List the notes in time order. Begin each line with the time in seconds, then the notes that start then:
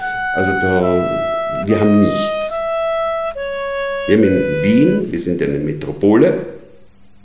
0.00 F#5
0.81 E5
1.68 D#5
2.50 E5
3.34 C#5
4.19 B4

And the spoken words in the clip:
Also da, wir haben nichts. Wir haben in Wien, wir sind eine Metropole,